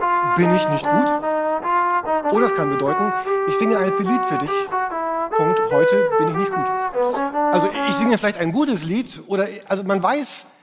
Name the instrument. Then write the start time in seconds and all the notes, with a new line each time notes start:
trombone
0.00 F4
0.41 D#4
0.83 D4
1.21 D#4
1.63 F4
2.06 D#4
2.23 D4
2.35 G4
2.86 F#4
3.25 G4
4.05 F#4
4.47 G4
4.71 F#4
4.90 E4
5.31 A4
5.70 B4
6.10 A4
6.34 G4
6.51 F#4
6.92 B3
7.14 C#4
7.32 D4
7.74 C#4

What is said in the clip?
bin ich nicht gut? Oder es kann bedeuten, ich singe ein Lied für dich, Punkt, heute bin ich nicht gut. Also ich singe vielleicht ein gutes Lied oder also man weiß